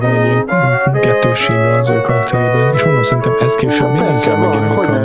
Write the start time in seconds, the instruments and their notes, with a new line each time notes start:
0.00 tuba C4, trombone D#4, horn G#4, trumpet D#5
0.47 tuba C#4, trombone F4, horn C#5, trumpet F5
0.71 trombone F#4
0.92 tuba G#3, trombone G#4, horn C5, trumpet D#5
1.39 tuba C#4, horn C#5, trumpet E5
1.85 tuba A#3, trombone F#4, trumpet F#5
2.08 trumpet E5
2.28 tuba B3, horn B4, trumpet D#5
2.52 tuba A3
2.73 tuba G#3, trombone E4, trumpet E5
3.19 tuba A3, horn A4, trumpet C#5
3.63 tuba D4, trombone D4, trumpet F#5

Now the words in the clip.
van egy ilyen kettősség az ő karakterében, és mondom, szerintem ez később ha, még persze, inkább megjelenik hogyne,